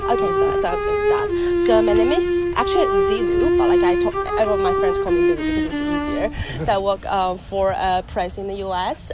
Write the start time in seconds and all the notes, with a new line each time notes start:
0.00 G4
0.68 G#4
1.28 F4
2.56 G4
3.17 F4
4.13 G4
4.27 G#4
4.44 G4
5.07 F4
5.37 D#4
5.70 D4